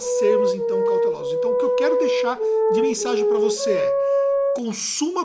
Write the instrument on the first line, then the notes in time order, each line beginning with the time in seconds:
horn
0.00 B4
0.56 A#4
1.19 B4
2.36 A4
2.97 G#4
3.56 C#5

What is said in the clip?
sermos então cautelosos. Então, o que eu quero deixar de mensagem para você é: Consuma